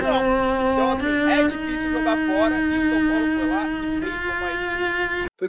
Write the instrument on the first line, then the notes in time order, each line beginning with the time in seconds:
cello
0.00 C4
0.99 D4
1.50 D#4
4.02 F4